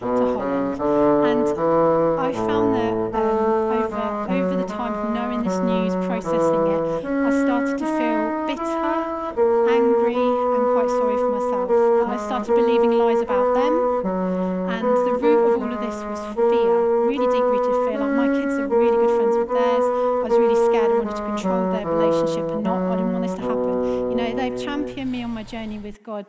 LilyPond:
\new Staff \with { instrumentName = "bassoon" } { \time 4/4 \tempo 4 = 77 b,8 cis8 d4 e4 a,4 | a4 gis8 fis8 gis4 fis4 | e4 cis'4 dis'4 e'4 | ais4 b2 ais8 gis8 |
ais4 b4 fis4 b8 ais8 | gis4 ais4 b4 cis'4 | ais4 b4 ais4 gis8 fis8 | e4 fis4 b,2 | }